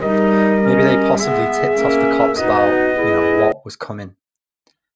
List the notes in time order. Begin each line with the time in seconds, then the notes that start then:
0.00 G3 D#4 A#4 D#5
0.60 C#4
1.18 G#3 B3 G#4 E5
1.75 A#3 C#4
2.36 B3 D#4 F#4 D#5
2.94 E4 G#4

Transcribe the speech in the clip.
Maybe they possibly tipped off the cops about, you know, what was coming.